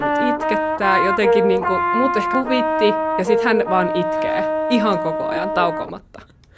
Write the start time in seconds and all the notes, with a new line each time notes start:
0.00 D4
0.39 D#4
0.81 F4
1.21 A#3
1.63 F4
2.45 D#4
3.24 A#3
3.65 D#4